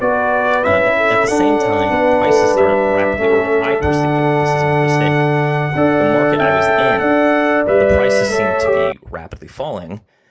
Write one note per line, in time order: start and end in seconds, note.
0.00 0.64 B3
0.00 0.63 F#4
0.00 0.96 B4
0.00 0.63 D5
0.63 1.28 C#4
0.63 1.26 E4
0.63 1.27 E5
0.96 1.91 A4
1.27 3.18 D4
1.27 1.57 D4
1.27 2.55 F#5
1.57 1.89 C#4
1.90 2.22 B3
1.90 3.18 B4
2.25 2.53 A3
2.53 3.17 G3
2.53 3.81 E5
3.17 3.80 A3
3.17 3.81 C#4
3.17 5.74 A4
3.80 5.72 D3
3.80 5.72 D4
3.80 6.36 F#5
5.74 6.38 D4
5.74 7.66 A4
5.74 6.36 D5
6.36 7.01 C#4
6.36 7.00 E5
6.36 6.99 G5
6.99 7.65 D4
6.99 8.28 D5
6.99 7.62 F#5
7.66 8.28 G3
7.66 8.30 B4
7.66 8.92 E5
8.28 8.92 A3
8.28 8.62 A4
8.28 8.92 C#5
8.64 8.92 G4